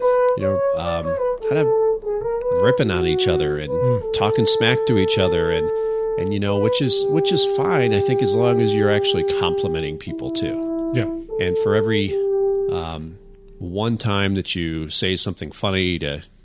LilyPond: \new Staff \with { instrumentName = "horn" } { \time 4/4 \tempo 4 = 149 b'4 cis''4 d''8 cis''8 b'8 a'8~ | a'4 gis'8 ais'8 b'4 fis'4~ | fis'4 b'4 a'2~ | a'1 |
b'4 g'2.~ | g'1~ | g'4 e'2. | a'2 g'2 | }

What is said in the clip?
you know um, kind of ripping on each other and mm. talking smack to each other and and you know which is which is fine I think as long as you're actually complimenting people too. Yeah. And for every um, one time that you say something funny to